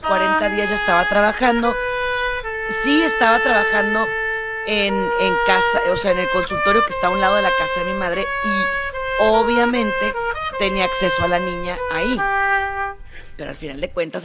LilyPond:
\new Staff \with { instrumentName = "oboe" } { \time 4/4 \tempo 4 = 148 dis'4 gis'2~ gis'8 ais'8 | b'2 a'2~ | a'1 | ais'2. c''4 |
d''4 c''2. | cis''2 c''4 ais'4 | c''4 ais'8 dis''8 c''2~ | c''4 b'4 g'2 | }